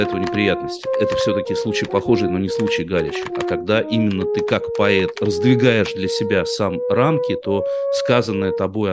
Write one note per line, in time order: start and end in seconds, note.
0.00 0.81 F4
0.83 1.45 C5
1.45 1.65 A#4
1.65 1.86 G#4
1.88 2.03 F#4
2.03 2.44 F4
2.46 2.87 A#4
2.91 3.09 G#4
3.09 3.27 F#4
3.27 3.68 F4
3.72 4.14 D#4
4.14 4.56 G#4
4.57 5.15 A#4
5.15 5.77 G#4
5.79 6.61 A#4
6.63 7.42 B4
7.42 8.25 C#5
8.26 8.68 A#4